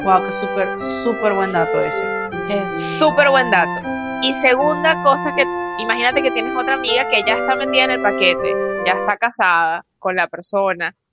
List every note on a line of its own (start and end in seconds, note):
0.00 0.79 G3
0.00 1.55 G4
0.00 0.78 B4
0.00 0.76 G5
0.78 1.17 C4
0.78 7.23 C5
0.78 1.52 E5
1.17 1.53 A#3
1.52 1.91 A3
1.52 2.31 A4
1.52 2.28 F5
1.91 2.29 G3
2.31 2.69 F3
2.31 3.08 G4
2.31 3.06 G5
2.69 3.06 E3
3.06 3.82 F3
3.06 3.80 F4
3.06 3.82 A5
3.80 4.59 C4
3.80 4.56 E4
3.80 4.59 G5
4.56 5.34 F3
4.56 6.08 F4
4.56 6.10 A5
5.34 6.10 F4
6.10 6.85 E4
6.10 6.87 G4
6.10 6.86 G5
6.85 7.23 A3
6.85 7.23 A4
6.85 7.63 F5
7.23 7.61 B3
7.23 8.75 G4
7.23 8.00 D5
7.61 8.37 C4
7.61 8.38 E5
8.00 8.75 C5
8.38 9.12 G3
8.38 9.12 D5
8.77 9.12 F4
8.77 9.12 B4